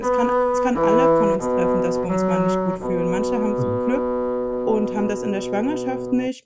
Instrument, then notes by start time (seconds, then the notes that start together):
bassoon
0.01 B3
0.74 E3
1.38 B2
2.08 F#3
2.79 B2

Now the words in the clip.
Es kann, es kann alle von uns treffen, dass wir uns mal nicht gut fühlen. Manche haben Mhm. Glück und haben das in der Schwangerschaft nicht.